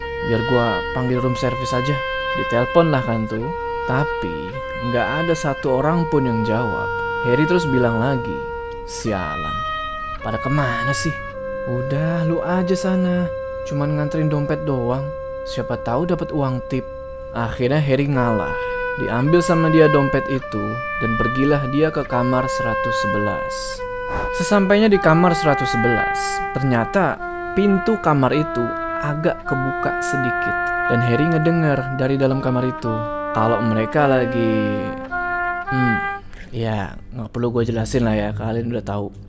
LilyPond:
\new Staff \with { instrumentName = "oboe" } { \time 4/4 \tempo 4 = 53 ais'4 c''2 ais'4 | c''4 ais'2. | dis''4 cis''4 c''2~ | c''1 |
b'4 c''4 d''4. c''8~ | c''4 b'4 g'2 | f'4 e'4 f'2~ | f'8 dis'8 d'4 c'4 f'8 g'8 | }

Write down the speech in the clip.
Biar gua panggil room service aja. Ditelepon lah kan tuh. Tapi nggak ada satu orang pun yang jawab. Harry terus bilang lagi, sialan. Pada ke mana sih? Udah, lu aja sana. Cuman nganterin dompet doang. Siapa tahu dapat uang tip. Akhirnya Harry ngalah. Diambil sama dia dompet itu dan pergilah dia ke kamar 111. Sesampainya di kamar 111, ternyata pintu kamar itu agak kebuka sedikit. Dan Harry ngedenger dari dalam kamar itu kalau mereka lagi hmm ya nggak perlu gue jelasin lah ya kalian udah tahu